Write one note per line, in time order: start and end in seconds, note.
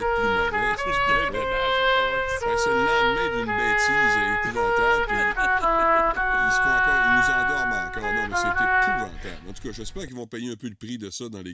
0.00 0.51 A#4
0.51 0.77 G#4
0.77 1.31 C#5
1.33 2.40 C5
2.41 3.46 A#4
3.46 4.53 G#4
4.54 5.07 A#4
5.07 5.34 G#4
5.35 5.60 F#4
5.60 6.14 E4
6.15 8.01 F#4
8.01 8.28 G#4
8.31 8.54 F4
8.54 9.07 F#4